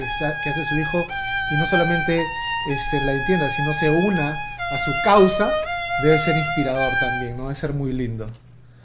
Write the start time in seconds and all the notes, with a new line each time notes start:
0.00 G#5
1.09 G5
2.16 A#5
2.69 G#5
4.58 F5
5.14 D#5
5.65 F5
6.74 G5